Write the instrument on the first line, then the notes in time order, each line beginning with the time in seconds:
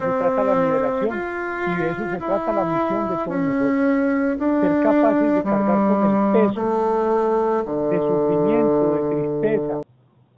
bassoon
0.00 C4
1.09 F4
2.19 E4
3.28 C#4
4.38 D4
5.43 G3
6.55 A3
7.65 D3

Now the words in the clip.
se trata la nivelación y de eso se trata la misión de todos nosotros. Ser capaces de cargar con el peso de sufrimiento, de tristeza,